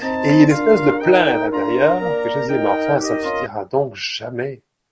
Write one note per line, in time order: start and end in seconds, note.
0.00 0.51 C4
0.00 0.49 D#4
0.00 0.52 C5
0.00 0.50 A5
0.49 1.03 D4
0.49 0.99 F4
0.49 2.00 A#4
0.49 0.99 F5
0.99 1.51 D#4
0.99 1.49 G5
1.51 2.00 D4
1.51 1.98 F4
1.51 2.48 A#5
1.98 2.48 A#3
1.98 2.97 A#4
1.98 2.49 D5
2.48 3.22 D#4
2.48 2.99 D#5
2.48 2.98 G5
2.99 3.24 G4
2.99 3.46 A#4
2.99 3.46 D#5
3.23 3.46 C#4
3.23 3.46 F4